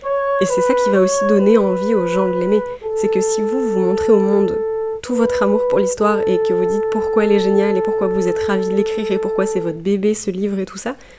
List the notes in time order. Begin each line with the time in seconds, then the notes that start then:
0.02 C#5
0.49 B4
0.94 C#5
1.38 B4
2.81 A4
5.04 B4
5.98 A4